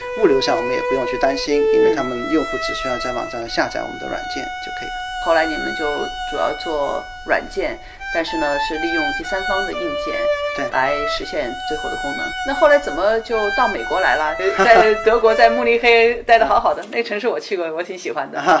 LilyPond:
\new Staff \with { instrumentName = "violin" } { \time 4/4 \tempo 4 = 122 b'2. a'4 | e''2. fis''4~ | fis''1~ | fis''1~ |
fis''16 g''8 a''4 g''4 fis''4 d''16~ | d''4.~ d''16 e''4 fis''4~ fis''16~ | fis''2. g''4 | fis''4 e''2 d''4 | }